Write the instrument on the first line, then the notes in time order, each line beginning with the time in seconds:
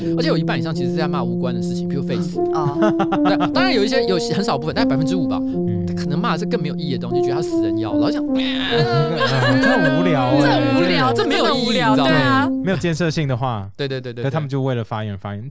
tuba
0.00 E3
0.74 F3
2.36 F4
2.73 E4
3.12 D4
3.53 C4
3.90 A#3
4.75 C4
5.52 F3
7.09 F4
7.49 E4
7.89 D4
8.27 C4
8.69 A#3
9.46 C4
10.28 D4
10.66 C4
11.05 A#3
11.84 C4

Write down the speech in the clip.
而且有一半以上其实是在骂无关的事情，譬如 face。哦，对，当然有一些有很少部分，大概百分之五吧，嗯。他，可能骂的是更没有意义的东西，觉得他死人妖，老是讲那个啊这很无聊这哎，很无聊， 这没有意义你知道吗？对啊，没有建设性的话，对对对对他们就为了发言而发言。